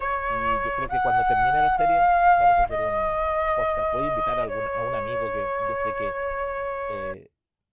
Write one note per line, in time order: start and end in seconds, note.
0.00 0.88 C#5
0.88 1.77 F#5
1.77 2.67 F5
2.69 4.47 D#5
4.47 7.14 C#5